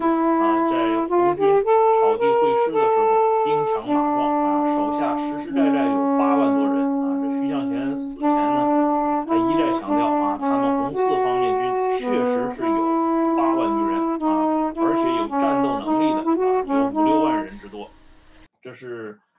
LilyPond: \new Staff \with { instrumentName = "saxophone" } { \time 4/4 \tempo 4 = 110 e'2 f'8 g'8 a'4 | ais'4 a'2 d'4~ | d'2 cis'2~ | cis'2. d'4~ |
d'4 e'4 d'4 cis'4 | fis'2 b4 e'4~ | e'2 dis'4 e'4 | cis'4 dis'8. e'16 fis'8 cis'8 dis'4 | }